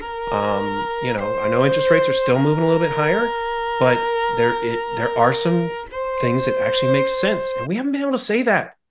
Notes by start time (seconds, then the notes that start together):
0.00 A#4
1.19 C5
2.33 A#4
5.91 C5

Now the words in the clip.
Um, you know, I know interest rates are still moving a little bit higher, but there it there are some things that actually make sense. And we haven't been able to say that